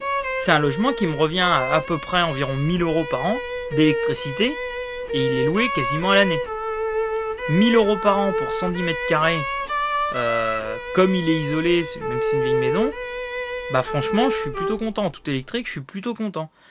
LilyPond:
\new Staff \with { instrumentName = "viola" } { \time 4/4 \tempo 4 = 130 cis''8 c''8 ais'2 c''4 | cis''2 b'2 | ais'4 b'2 ais'4 | cis''4 b'4 a'2 |
b'4 a'2 b'4 | cis''4 d''4 e''4 b'4~ | b'2 a'2 | b'2 a'4. g'8 | }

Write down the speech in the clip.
c'est un logement qui me revient à, peu près environ 1000 euros par an d'électricité, et il est loué quasiment à l'année. 1000 euros par an pour 110 mètres carrés, comme il est isolé, même si c'est une vieille maison, bah franchement, je suis plutôt content. Tout électrique, je suis plutôt content.